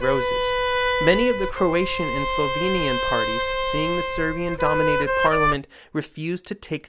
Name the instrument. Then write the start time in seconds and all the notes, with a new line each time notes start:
oboe
0.00 B4
1.55 C5
4.58 B4
5.05 C5
5.29 D5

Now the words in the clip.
roses. Many of the Croatian and Slovenian parties, seeing the Serbian dominated parliament, refused to take